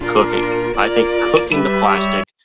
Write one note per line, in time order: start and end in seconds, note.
0.00 0.75 A#2
0.00 0.73 D4
0.00 0.73 F4
0.00 0.74 A#4
0.73 1.50 A#3
0.73 1.49 F4
0.73 1.48 A#4
0.73 1.49 D5
1.50 2.24 G3
1.50 2.24 G4
1.50 1.87 B4
1.50 2.24 E5
1.90 2.24 C#5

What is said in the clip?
cooking. I think cooking the plastic